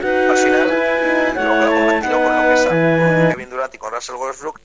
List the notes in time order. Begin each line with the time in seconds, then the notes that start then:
0.00 D#4 F#4 B4 F#5
0.67 E4 G#5
1.02 D#4
1.34 A3 E4 C#5 F#5
1.69 A5
2.00 B3 D#4 B4 F#5
2.68 E3 E4 G#5
3.04 D#4